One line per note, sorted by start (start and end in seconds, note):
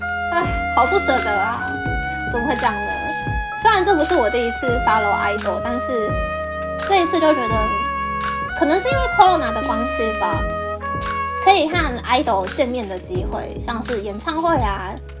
0.00 1.54 F5
1.57 2.34 F#5
2.34 3.87 G#5
3.87 4.62 F#5
4.62 5.39 F5
5.43 6.95 D#5
6.95 8.48 C#5
8.48 8.87 F#5
8.87 9.26 F5
9.26 10.79 D#5
10.80 11.57 C#5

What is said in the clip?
啊，好不舍得啊！怎么会这样呢？虽然这不是我第一次 follow idol，但是 这一次就觉得，可能是因为 corona 的关系吧。可以和 idol 见面的机会，像是演唱会啊，